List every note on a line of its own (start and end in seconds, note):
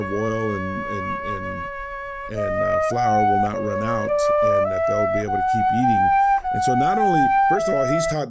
0.00 2.32 C#5
2.33 2.90 D#5
2.90 3.48 F#5
3.51 4.07 C#5
4.07 4.64 D5
4.64 5.23 E5
5.25 5.81 F#5
5.81 6.39 G5
6.42 6.98 F#5
6.98 7.55 G5
7.55 8.14 E5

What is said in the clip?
of oil and, and, and, and uh, flour will not run out and that they'll be able to keep eating. And so not only, first of all, he's taught